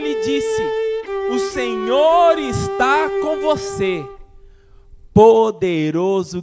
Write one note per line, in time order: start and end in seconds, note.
0.00 1.03 A4
1.06 1.54 G4
1.54 2.05 F#4
2.09 4.16 G4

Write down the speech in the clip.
lhe disse: O Senhor está com você, poderoso